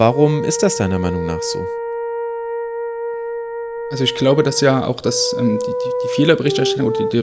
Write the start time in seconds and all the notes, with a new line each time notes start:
0.00 A#4
5.02 B4
6.42 G4
6.78 A4